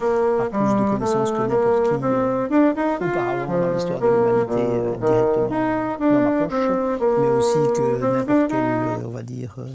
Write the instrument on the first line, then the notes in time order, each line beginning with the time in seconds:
bassoon
0.00 A#3
0.51 G3
0.99 A3
1.49 A#3
2.01 C4
2.49 D4
2.75 D#4
3.00 F4
3.47 F3
4.00 A#3
4.46 A#2
5.00 D#3
5.49 D#4
5.99 D4
6.49 C4
6.99 A#3
8.00 C4
8.27 D4
8.49 D#4